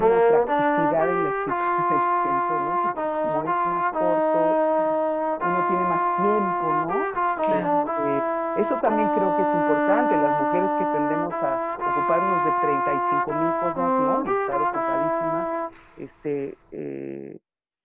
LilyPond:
\new Staff \with { instrumentName = "trombone" } { \time 4/4 \tempo 4 = 122 ais4 d'4 g'4 f'4~ | f'2 dis'4 f'4 | dis'2. f'4~ | f'2 g'8 f'8 dis'8 d'8 |
e'2 d'2~ | d'2. e'4 | f'2. e'4 | c'4 g'8 f'8 e'2 | }